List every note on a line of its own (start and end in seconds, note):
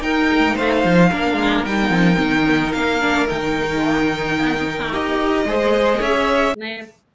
0.00 0.55 D#4
0.00 1.11 D#4
0.00 0.55 A#4
0.00 0.56 G5
0.55 0.84 A3
0.55 1.09 C5
0.55 1.64 F5
0.84 1.11 F3
1.10 1.33 A#3
1.10 1.65 D4
1.10 5.47 A#4
1.33 1.60 G#3
1.64 1.89 G3
1.64 3.00 D#4
1.64 2.72 G5
1.89 2.17 F3
2.18 2.73 D#3
2.72 3.28 A#3
2.72 3.26 F5
3.00 3.27 D4
3.27 4.92 D#3
3.27 4.91 D#4
3.27 4.92 G5
4.91 5.44 D#4
4.91 5.46 G4
4.91 6.02 D#5
5.44 5.99 G#3
5.44 6.54 G#4
5.44 5.99 C5
5.99 6.54 C#4
5.99 6.54 C#5
5.99 6.54 E5